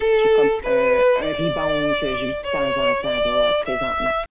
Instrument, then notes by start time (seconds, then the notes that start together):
violin
0.00 A4
0.63 B4
1.21 D5
2.43 C#5
3.03 D5
3.65 E5